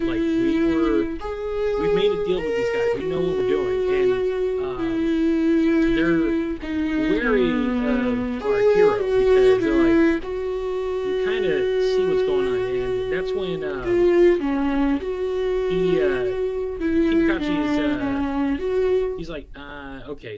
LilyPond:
\new Staff \with { instrumentName = "viola" } { \time 4/4 \tempo 4 = 100 e'2 gis'2 | ais'4 fis'2. | e'2. dis'4 | b2 gis'4 fis'4 |
e'4 fis'2.~ | fis'2. f'4 | cis'4 fis'2. | e'4 d'4 cis'4 fis'4 | }